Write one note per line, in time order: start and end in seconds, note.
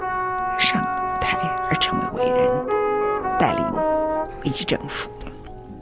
0.00 2.12 F#4
2.16 2.67 B3
2.67 3.20 G#4
3.22 3.46 F#4
3.46 3.73 E4
3.75 4.28 D#4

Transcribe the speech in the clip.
上舞台而成为伟人，带领危机政府。